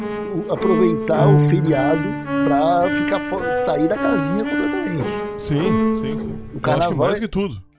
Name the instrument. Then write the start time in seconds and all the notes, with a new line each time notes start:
double bass
0.00 G#3
0.60 A3
1.16 D3
1.70 D4
2.25 C#4
2.82 D4
3.38 B3
3.94 C#4
4.43 D4
5.02 G#3
5.63 A3